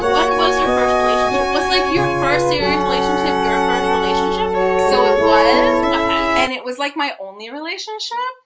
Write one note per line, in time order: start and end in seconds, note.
0.00 0.65 A#3
0.00 1.91 F#4
0.00 0.65 C#5
0.00 0.30 F#5
0.30 2.56 G#5
0.65 1.29 B3
0.65 1.30 D#5
1.31 1.94 C#4
1.31 2.29 C#5
1.91 2.59 C#3
1.91 2.56 F4
2.29 2.59 B4
2.58 4.85 F#3
2.58 4.51 C#4
2.58 6.14 A4
2.58 4.54 F#5
4.54 5.16 F#4
4.54 5.83 C#5
4.85 5.17 G#3
5.16 5.50 A3
5.16 6.45 E4
5.50 5.82 B3
5.82 6.47 C#4
5.82 6.47 E5
6.14 6.46 G#4